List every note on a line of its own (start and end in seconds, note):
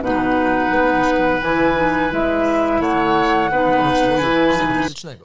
0.00 0.69 B2
0.00 1.41 D#4
0.00 2.80 B4
0.00 1.41 F#5
0.69 1.39 B3
1.41 2.12 E3
1.41 1.75 E4
1.41 2.11 G#5
1.75 2.10 D#4
2.10 2.80 G#3
2.10 3.49 E4
2.10 2.81 E5
2.80 3.50 A3
2.80 3.50 C#5
2.80 4.17 F#5
3.51 4.20 B3
3.51 4.20 D#4
3.51 4.88 B4
4.17 4.88 E3
4.17 4.55 E4
4.17 4.86 G#5
4.55 4.88 D#4